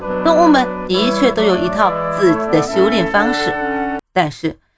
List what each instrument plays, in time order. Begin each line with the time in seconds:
0.00 bassoon B2, clarinet F#3, oboe D4, flute B4
0.89 bassoon E3, clarinet G3, oboe E4, flute C#5
1.35 bassoon F#3, clarinet A3, oboe D4, flute D5
1.78 clarinet E3, bassoon G#3, oboe E4
2.23 clarinet A3, bassoon A3, flute C#5
2.46 clarinet B3, flute D5
2.66 bassoon A2, clarinet C#4, oboe A4, flute E5
3.12 bassoon D3, clarinet D4, flute F#5
3.59 clarinet C#4